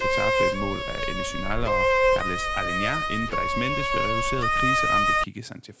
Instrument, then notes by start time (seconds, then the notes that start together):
viola
0.00 C5
0.53 C#5
1.65 C5
2.19 D#5
3.32 C#5
4.42 D#5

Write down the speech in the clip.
Getafe, mål af Enes og Carles Alenia, inden Brais Mendes ved reduceret kriseramte Kike Sanchez